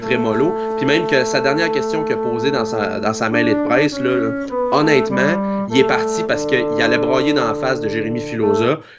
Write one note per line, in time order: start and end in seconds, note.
0.00 3.29 A3
3.29 3.89 D4
3.90 4.48 C#4
4.48 4.78 B3
4.80 5.08 A3
5.08 5.68 G3
5.69 6.28 A3
6.28 8.38 D3
8.40 8.68 A3